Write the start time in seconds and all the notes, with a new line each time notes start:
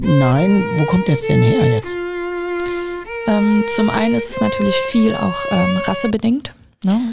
0.04 C5
0.33 A#4
1.21 A4
1.83 F4
3.05 A#4
4.32 C5
4.91 C#5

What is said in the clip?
nein, wo kommt das denn her jetzt? Ähm, zum einen ist es natürlich viel auch ähm, rassebedingt ne?